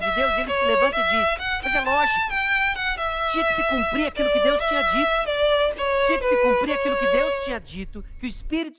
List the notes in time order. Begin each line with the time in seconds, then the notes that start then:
0.00 E5
0.47 C#5
0.92 E5
1.39 F#5
1.62 G5
1.85 A5
2.29 G5
2.75 F#5
2.97 E5
4.16 D5
4.59 E5
5.25 D5
5.77 C#5
6.20 B4
6.67 C#5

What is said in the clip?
de Deus, e ele se levanta e diz: Mas é lógico, tinha que se cumprir aquilo que Deus tinha dito. Tinha que se cumprir aquilo que Deus tinha dito, que o Espírito